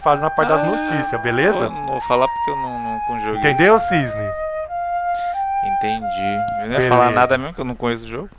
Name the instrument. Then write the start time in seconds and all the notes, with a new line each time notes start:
flute
0.00 G5
1.67 G#5
2.00 A#5
2.66 G#5
3.34 G5
3.69 F5
4.00 D#5
4.67 F5
5.33 G5
6.00 F5
6.68 D#5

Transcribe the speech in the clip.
fala na parte das Ah, notícias, Eu beleza? não vou falar porque eu não, não jogo. Entendeu, Cisne? Entendi. Eu não ia falar Beleza. nada mesmo que eu não conheço o jogo.